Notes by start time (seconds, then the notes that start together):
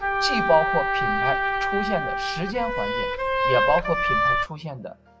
0.00 G4
2.53 B4
3.17 C5
3.83 D5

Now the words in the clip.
既包括品牌出现的时间环境，也包括品牌出现的